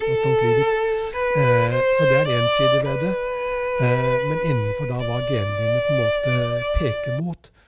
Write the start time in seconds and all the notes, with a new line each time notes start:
0.00 A4
1.12 B4
1.70 C5
2.25 D5
2.84 B4
4.99 D5